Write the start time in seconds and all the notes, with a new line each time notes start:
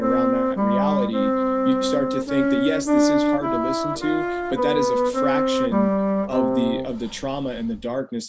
0.00 C4
0.55 G3
1.11 C4
2.26 C#4
2.85 D4
3.41 E4
4.00 F4
4.55 B3
5.12 C4
5.70 G3
6.29 C3